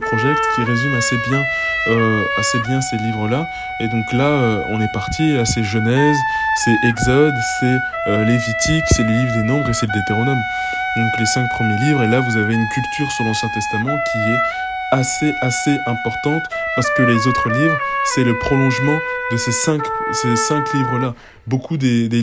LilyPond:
\new Staff \with { instrumentName = "trumpet" } { \time 4/4 \tempo 4 = 91 a'4 cis''4 e''4 cis''4 | fis''1~ | fis''4 a''4 gis''8 fis''4. | e''2. fis''4~ |
fis''2. gis''4~ | gis''4 e''4 fis''2~ | fis''4 e''8 d''8 cis''8 d''8 cis''8 b'8~ | b'2 a'2 | }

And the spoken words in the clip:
Project qui résume assez bien, assez bien ces livres-là. Et donc là, on est parti, là c'est Genèse, c'est Exode, c'est Lévitique, c'est les livres des Nombres et c'est le Deutéronome donc les cinq premiers livres, et là vous avez une culture sur l'Ancien Testament qui est assez assez importante parce que les autres livres c'est le prolongement de ces cinq ces cinq livres là beaucoup des, des